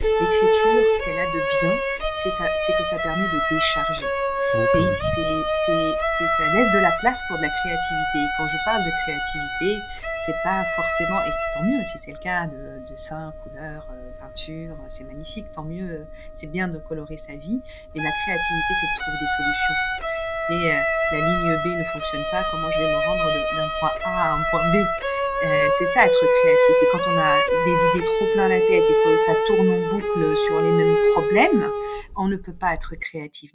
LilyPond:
\new Staff \with { instrumentName = "violin" } { \time 4/4 \tempo 4 = 60 a'4 cis''4 dis''4 e''4 | cis''4 dis''4 e''4 fis''4~ | fis''2 e''2 | dis''1~ |
dis''2 gis''4 fis''4 | e''2 dis''2 | e''4 cis''4 b'4 cis''8 b'8 | a'2 gis'2 | }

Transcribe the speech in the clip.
l'écriture, ce qu'elle a de bien, c'est que ça permet de décharger. Oh, c'est, ça laisse de la place pour de la créativité. Et quand je parle de créativité, c'est pas forcément, et c'est tant mieux si c'est le cas de, de couleurs, couleur, euh, peinture, c'est magnifique, tant mieux, c'est bien de colorer sa vie. Mais la créativité, c'est de trouver des solutions c'est la ligne B ne fonctionne pas, comment je vais me rendre d'un point A à un point B? C'est ça être créatif. Et quand on a des idées trop plein la tête et que ça tourne en boucle sur les mêmes problèmes, on ne peut pas être créatif.